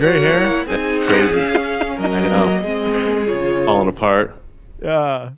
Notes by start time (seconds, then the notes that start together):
0.00 A#3 F#4 C#5 F#5
0.35 E4
0.65 C4 D#4 G#4 G#5
1.01 F#5
1.30 C#4 F5
1.95 F#3 A#4 D#5
2.29 C4
2.47 A#3
2.61 G#3 C4 G#4
3.26 C#3 F4 C#5